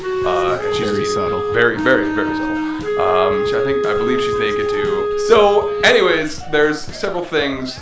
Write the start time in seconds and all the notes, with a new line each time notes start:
0.00 F#4
0.57 G#4
1.72 D#4
2.81 G#4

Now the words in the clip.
Uh, and she's Very subtle. Very, very, very subtle. Um, I think I believe she's naked too. So, anyways, there's several things.